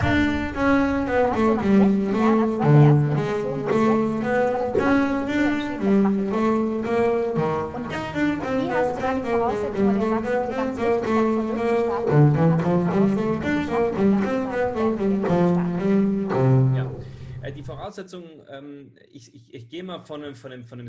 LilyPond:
\new Staff \with { instrumentName = "double bass" } { \time 4/4 \tempo 4 = 114 d'4 cis'4 b8 a8 g4 | a4 d4 gis4 a4 | b4 cis'4 d'4 g4 | a4 ais4 dis4 dis'8 d'8 |
c'8 b8 c'8 ais8 gis8 g8 a8 b8 | c'8 ais8 a4 ais4 d8 e8 | f8 g8 a8 d'8 ais8 g8 c'8 b8 | a8 g8 f4 g4 c4 | }